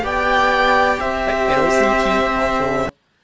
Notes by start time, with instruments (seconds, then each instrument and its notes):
0.00 cello B3 G4, viola D5, violin G5
0.99 cello C4, viola C5, violin E5